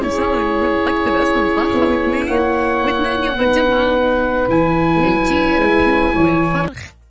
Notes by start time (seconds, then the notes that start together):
0.00 C#4 E4 C#5
0.08 G#4
1.72 B3
2.26 A#3 C#5 F#5
3.35 B3 D#4 B4
4.48 E3 E4 G#5
5.03 F#3
5.57 G#3
6.13 E3 C#5